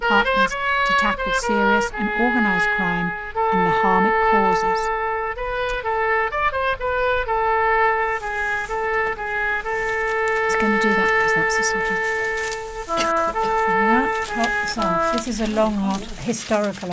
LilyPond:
\new Staff \with { instrumentName = "oboe" } { \time 4/4 \tempo 4 = 126 ais'8 c''8 cis''4. c''8 ais'4 | gis'2. a'4~ | a'2.~ a'16 b'8.~ | b'16 a'4 d''8 c''8 b'4 a'8.~ |
a'4~ a'16 gis'4 a'4 gis'8.~ | gis'16 a'2.~ a'8.~ | a'2. e'4 | a'2 gis'4 e'4 | }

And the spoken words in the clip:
partners to tackle serious and organised crime and the harm it causes. It's going to do that because that's a sort of. Here we are. Help yourself. This is a long art- historical